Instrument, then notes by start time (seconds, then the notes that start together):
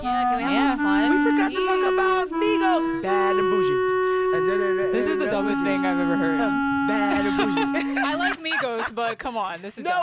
clarinet
0.02 B3
0.39 C#4
0.76 D4
1.51 F#4
2.29 E4
3.03 F#4
5.31 C#4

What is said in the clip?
Yeah, can we have Yeah. some fun? We forgot to talk Jesus. about Migos. Bad and bougie. And then, and, This is the dumbest thing I've ever heard. Bad and bougie. I like Migos, but come on, this is no, dumb.